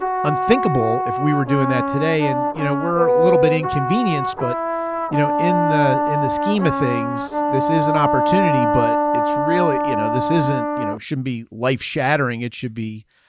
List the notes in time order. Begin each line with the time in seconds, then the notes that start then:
0.00 F#4
1.45 C#4
2.18 D4
2.57 C#4
2.94 B3
3.63 F#4
4.40 E4
5.11 D4
6.59 C#4
7.31 D4